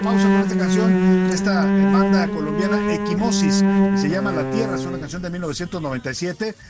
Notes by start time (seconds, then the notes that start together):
0.00 G3
0.45 F#3
1.37 G3
2.26 G#3
3.20 G3
4.09 C3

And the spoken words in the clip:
pausa con esta canción de esta banda colombiana Equimosis. Se llama La Tierra, es una canción de 1997